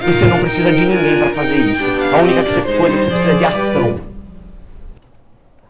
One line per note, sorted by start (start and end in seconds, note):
0.00 0.23 D#4
0.00 0.44 F4
0.00 1.76 A#4
0.00 0.44 F5
0.28 0.45 D4
0.45 0.89 D#4
0.45 0.90 D#4
0.45 0.90 G5
0.90 1.33 D4
0.90 1.34 F4
0.90 1.34 G#5
1.33 1.77 D#4
1.33 1.78 D#4
1.33 1.99 G5
1.78 2.21 B3
1.78 2.22 D4
1.78 2.66 G4
1.99 2.21 F5
2.21 2.43 C4
2.21 2.46 C4
2.21 2.42 D#5
2.42 2.65 A#3
2.42 2.67 D4
2.42 2.63 D5
2.63 2.87 G#3
2.63 3.09 D#4
2.63 3.07 C5
2.63 3.53 C5
2.87 3.08 G3
3.08 3.52 F3
3.08 3.53 G#4
3.08 3.97 D5
3.52 3.95 G3
3.52 3.75 G4
3.52 3.97 B4
3.75 3.97 F4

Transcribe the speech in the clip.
E você não precisa de ninguém para fazer isso. A única coisa que você precisa é de ação.